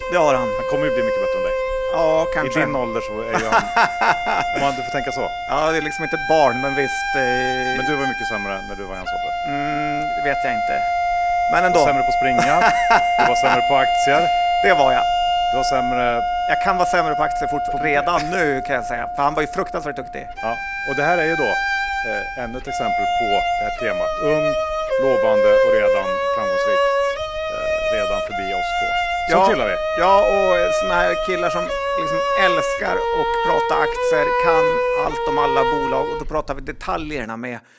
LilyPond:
\new Staff \with { instrumentName = "violin" } { \time 4/4 \tempo 4 = 53 c''2. f''4~ | f''4 g''2. | f''1~ | f''1~ |
f''2 g''2 | f''4 dis''4 c''4 cis''4 | dis''4 f''4 dis''2 | cis''4 ais'4 b'4 ais'4 | }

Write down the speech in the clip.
Det har han. Han kommer ju bli mycket bättre än dig. Ja, I kanske. din ålder så är han... om man, du får tänka så. Ja, det är liksom inte ett barn, men visst. Eh, Men du var mycket sämre när du var i hans ålder. mm, det vet jag inte. Men Du ändå, var sämre på springa, du var sämre på aktier, det var jag. du var sämre... Jag kan vara sämre på aktier fort, redan nu kan jag säga, för han var ju fruktansvärt duktig. Ja. Och det här är ju då eh, ännu ett exempel på det här temat. Ung, lovande och redan framgångsrik. Eh, redan förbi oss två. Så ja, gillar vi. Ja, och såna här killar som liksom älskar och prata aktier, kan allt om alla bolag och då pratar vi detaljerna med